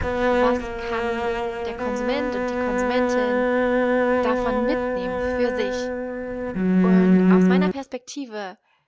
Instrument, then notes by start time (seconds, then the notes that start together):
cello
0.02 B3
0.60 A#3
1.78 B3
6.55 F#3